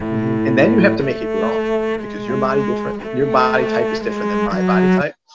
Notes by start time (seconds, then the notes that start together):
0.00 A2
1.02 A3
1.99 G#3
3.03 A3
4.00 G#3
4.51 F#3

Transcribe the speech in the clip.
Mm-hmm. And then you have to make it your own because your body different your body type is different than my body type.